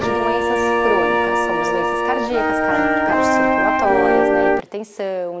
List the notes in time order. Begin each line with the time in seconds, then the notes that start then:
0.00 A#3 F4 D5 A#5
2.29 D#4 A#4 G5
2.69 D4
3.09 C4 C5
3.85 A#3 D4 G4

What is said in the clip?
de doenças crônicas, como as doenças cardíacas, car cardiocirculatórias, né, hipertensão,